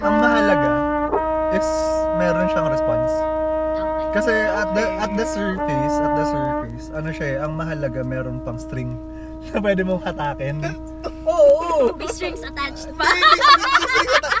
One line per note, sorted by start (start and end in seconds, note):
0.01 1.12 D4
1.14 5.56 D#4
5.56 6.66 D4
6.66 14.16 D#4